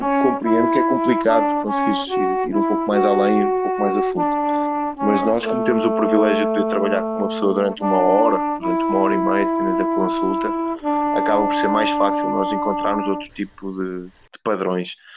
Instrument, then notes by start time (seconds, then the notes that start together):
saxophone
0.00 C#4
0.43 E4
1.25 D4
1.64 C#4
2.07 F#4
2.48 E4
2.89 F#4
4.13 D4
4.94 C#4
5.38 A3
7.78 D4
8.59 E4
10.79 D4